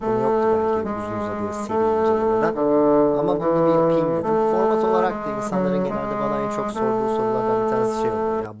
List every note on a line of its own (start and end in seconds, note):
0.00 0.84 A3
0.84 1.67 G#3
1.67 2.52 A3
2.54 3.39 D3
3.39 4.22 E3
4.22 5.07 A3
5.07 5.50 G#3
5.51 5.88 F#3
5.88 6.73 G#3
6.73 8.42 A3